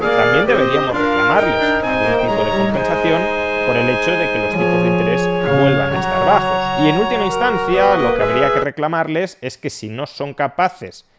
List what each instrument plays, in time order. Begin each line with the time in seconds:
0.00 double bass A#3, trombone G#4, clarinet D5, oboe F5
0.45 double bass C4, trombone G4, clarinet C5, oboe D#5
0.91 double bass D4, trombone F4, clarinet A#4, oboe F5
1.34 double bass D#4, trombone D#4, oboe G5
1.59 double bass D4
1.80 double bass C4, clarinet C5, oboe G#5
2.03 double bass A#3
2.18 oboe G5
2.27 double bass G#3, clarinet C#5, oboe A#5
2.51 double bass G3
2.74 double bass G#3, clarinet C5, oboe G#5
4.53 double bass F3, trombone G#4, clarinet C#5
5.45 double bass C#3, oboe F5
5.91 double bass F#3, trombone F#4, oboe A#5
7.27 clarinet A#4
7.72 double bass B3, clarinet B4, oboe D#5
7.97 double bass A#3
8.17 double bass G#3, trombone G#4, oboe E5